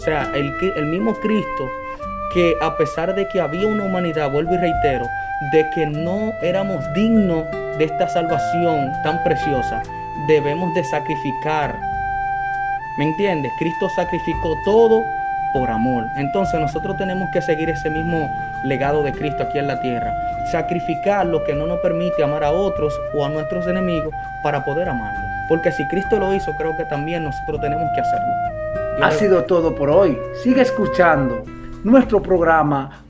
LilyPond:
\new Staff \with { instrumentName = "flute" } { \time 4/4 \tempo 4 = 61 e''4 c''4 d''4 e''4~ | e''8 f''8 g''4 e''2 | f''4 g''4 a''2 | g''4 a''2 g''4~ |
g''8 f''8 g''2~ g''8 f''8~ | f''4. d''2 dis''8~ | dis''8 g''2.~ g''8 | f''4 dis''4 cis''4 c''4 | }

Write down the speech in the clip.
sea, el, el mismo Cristo que a pesar de que había una humanidad, vuelvo y reitero, de que no éramos dignos de esta salvación tan preciosa, debemos de sacrificar. ¿Me entiendes? Cristo sacrificó todo por amor. Entonces nosotros tenemos que seguir ese mismo legado de Cristo aquí en la tierra. Sacrificar lo que no nos permite amar a otros o a nuestros enemigos para poder amarlos. Porque si Cristo lo hizo, creo que también nosotros tenemos que hacerlo. ha sido todo por hoy. Sigue escuchando nuestro programa